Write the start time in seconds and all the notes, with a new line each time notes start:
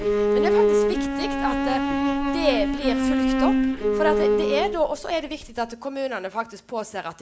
0.00 G#3
0.93 C#4
2.82 C4
3.80 G#3